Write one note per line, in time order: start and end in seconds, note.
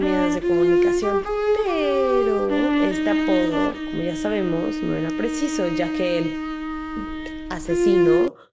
0.00 0.41 D4
0.41 1.02 F4
1.02 1.23 G4
1.24 1.66 G#4
1.67 2.49 G4
2.49 2.90 D4
2.90 3.51 D#4
3.51 3.72 D4
3.73 7.66 D#4
7.68 8.28 F4